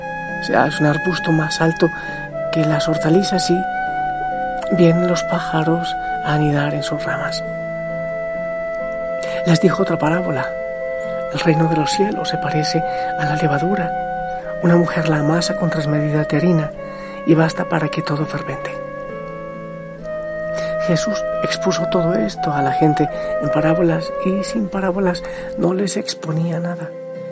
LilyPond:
\new Staff \with { instrumentName = "flute" } { \time 4/4 \tempo 4 = 78 gis''2. e''4 | fis''2 e''4 fis''4~ | fis''8 e''2.~ e''8~ | e''2~ e''8. gis''4 fis''16~ |
fis''2~ fis''8. dis''4~ dis''16~ | dis''4.~ dis''16 cis''2~ cis''16~ | cis''2 dis''2 | e''4 fis''4 dis''4 cis''4 | }